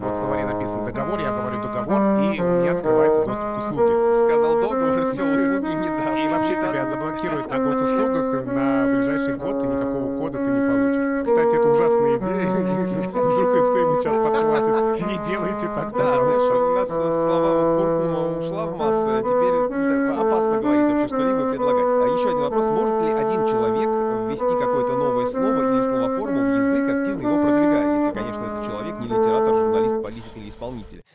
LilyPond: \new Staff \with { instrumentName = "bassoon" } { \time 4/4 \tempo 4 = 64 gis,4 gis4 g8 f8 dis8 gis8 | ais4 c'8 cis'8 dis'2 | c'4 cis'4 cis4 cis'4 | ais4 fis4 b4 a4 |
gis4 b4 e2 | a8 b8 cis'8 a8 d'8 c'8 b4 | a2 b4 c'4 | cis'4 d'4 gis4 a4 | }